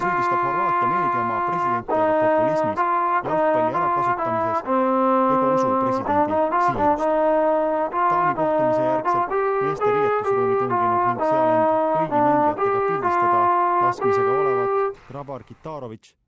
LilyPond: \new Staff \with { instrumentName = "trombone" } { \time 4/4 \tempo 4 = 129 f'1 | dis'2 f'4 dis'4 | f'4 e'4 c'2~ | c'4 d'8 dis'8 f'8 d'8 dis'4~ |
dis'4 f'4 dis'4. f'8 | g'4 gis'4 g'4 f'4 | dis'2 d'4 g'4 | f'2 g'2 | }